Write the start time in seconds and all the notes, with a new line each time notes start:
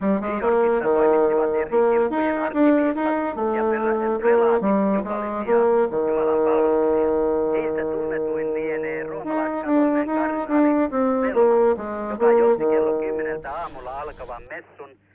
0.00 G3
0.20 G#3
0.41 A#3
0.82 D#3
1.70 A#3
2.10 D#4
2.53 D4
2.95 D#4
3.35 A3
4.22 A#3
4.61 G3
5.03 G#3
5.46 A#3
5.90 D#3
9.24 D#4
9.65 D4
10.05 D#4
10.48 D4
10.90 C4
11.34 A#3
11.76 G#3
12.18 A#3
12.57 D#3